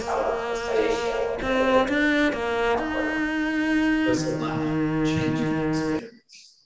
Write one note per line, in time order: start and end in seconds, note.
0.00 1.38 A#3
1.42 1.88 C4
1.88 2.32 D4
2.32 2.78 A#3
2.78 4.17 D#4
4.17 5.99 D#3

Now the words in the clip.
Saula, który staje się e, Pawłem. Was a life-changing experience.